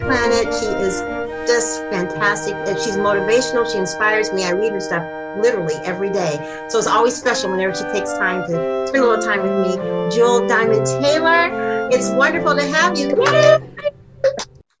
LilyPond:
<<
  \new Staff \with { instrumentName = "clarinet" } { \time 4/4 \tempo 4 = 141 ais'4 f''2 g''4~ | g''1~ | g''1~ | g''1~ |
g''4 gis''4 g''4 f''4 | e''4 f''4 e''4 d''4~ | d''4 e''2 f''4 | e''4 d''2 c''4 | }
  \new Staff \with { instrumentName = "horn" } { \time 4/4 f'4 ais'2.~ | ais'1~ | ais'1~ | ais'1~ |
ais'4 c''4 d''2 | c''1 | b'4 c''4 g'4 a'4 | e'4 a'4 g'2 | }
  \new Staff \with { instrumentName = "horn" } { \time 4/4 d'8 c'8 d'8 dis'8 f'8 d'8 dis'4~ | dis'1~ | dis'1~ | dis'1~ |
dis'2 d'2 | g'4 f'4 g'4 a'4 | g'2 c'2~ | c'2 b4 e'4 | }
  \new Staff \with { instrumentName = "double bass" } { \time 4/4 ais8 a8 ais8 c'8 d'8 ais8 dis'4~ | dis'4 dis2.~ | dis1~ | dis2. dis'4 |
d'4 c'4 b2 | c'4 a4 g4 f4 | g4 c4 c'8 b8 a4 | g4 f4 g4 c4 | }
>>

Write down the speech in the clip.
planet. She is just fantastic. She's motivational. She inspires me. I read her stuff literally every day. So it's always special whenever she takes time to spend a little time with me. Jewel Diamond Taylor, it's wonderful to have you. Yay!